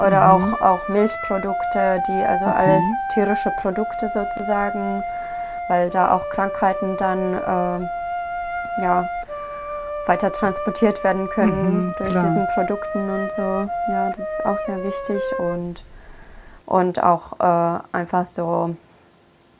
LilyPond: \new Staff \with { instrumentName = "flute" } { \time 4/4 \tempo 4 = 123 d''2 e''4 f''4 | g''4 a''4 g''4. f''8~ | f''1 | d''1 |
f''2. d''4~ | d''1 | dis''4 f''4 dis''2 | f''4 dis''4 cis''4 c''4 | }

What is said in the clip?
Oder Mhm. auch, auch Milchprodukte, die, also alle Okay. tierische Produkte sozusagen, weil da auch Krankheiten dann äh, ja, weiter transportiert werden können Mhm, durch klar. diesen Produkten und so. Ja, das ist auch sehr wichtig und, und auch äh, einfach so